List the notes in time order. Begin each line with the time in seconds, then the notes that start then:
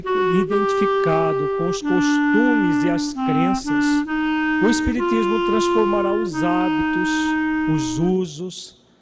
0.03 F#4
0.47 G4
1.81 D4
3.15 C4
3.64 D4
4.05 D#4
4.96 F4
6.30 D#4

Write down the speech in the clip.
identificado com os costumes e as crenças, o Espiritismo transformará os hábitos, os usos,